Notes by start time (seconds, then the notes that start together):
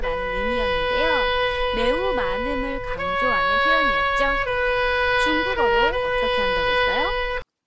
0.02 B4
2.98 C#5
4.45 B4
5.56 A#4
5.91 B4